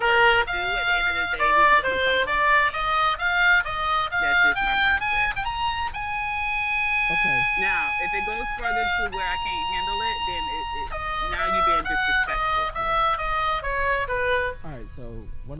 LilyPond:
\new Staff \with { instrumentName = "oboe" } { \time 4/4 \tempo 4 = 132 ais'4 f''2 d''4 | c''4 d''4 dis''4 f''4 | dis''4 f''4 g''4 gis''8. g''16 | ais''4 gis''2.~ |
gis''2. f''4 | ais''1 | dis''4 e''4 fis''4 dis''4 | e''4 dis''4 cis''4 b'4 | }